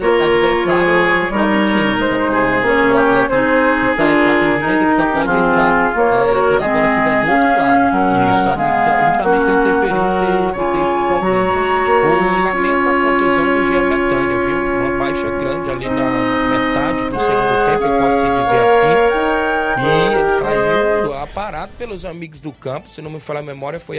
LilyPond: <<
  \new Staff \with { instrumentName = "flute" } { \time 4/4 \tempo 4 = 91 cis''2. c''4 | cis''4 c''4 ais'2 | gis'4 cis''4 dis''4 f''4 | fis''4 f''4 fis''2 |
gis''4 ais''2 gis''4~ | gis''1~ | gis''2 fis''4 f''4~ | f''4 g''2 dis''4 | }
  \new Staff \with { instrumentName = "oboe" } { \time 4/4 ais'4 gis'4 ais'4. gis'8~ | gis'8 g'8 gis'2~ gis'8 g'8 | f'4. ais'8 gis'2 | ais'4 gis'4 fis'4 ais'4 |
cis''1~ | cis''1 | dis''2 c''4 cis''4~ | cis''2 c''8 ais'8 c''4 | }
  \new Staff \with { instrumentName = "clarinet" } { \time 4/4 f'2 dis'2 | cis'4 dis'4 f'4 dis'8. cis'16 | c'4 ais8 fis'8 c'4 cis'4~ | cis'4 b4 cis'4 fis'4 |
f'4 fis'2 f'4~ | f'1 | dis'2 gis'2 | ais'2 gis'8 g'8 gis'4 | }
  \new Staff \with { instrumentName = "bassoon" } { \time 4/4 ais4 f4 g4 gis4 | ais4 c'4 d'4 dis'4 | f4 ais4 gis4 cis'4 | fis4 gis4 ais4 fis4 |
cis4 fis8 gis8 ais8 fis8 cis'4~ | cis'1 | c'2 gis4 cis'4 | ais4 dis'4 dis4 gis4 | }
>>